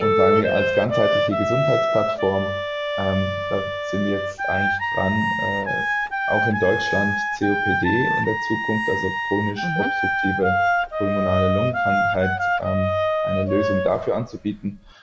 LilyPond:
\new Staff \with { instrumentName = "clarinet" } { \time 4/4 \tempo 4 = 138 a'4 c''4 d''4 e''4~ | e''4 d''2.~ | d''2 g''4 ais''4~ | ais''4 gis''4 g''4 gis''4~ |
gis''4 g''4 a''4 ais''4~ | ais''2 g''2 | f''4 dis''2 f''4 | fis''8 f''8 dis''2 cis''4 | }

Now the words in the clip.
Und sagen wir als ganzheitliche Gesundheitsplattform, ähm, da sind wir jetzt eigentlich dran, äh, auch in Deutschland COPD in der Zukunft, also chronisch mhm. obstruktive pulmonale Lungenkrankheit, ähm, eine Lösung dafür anzubieten.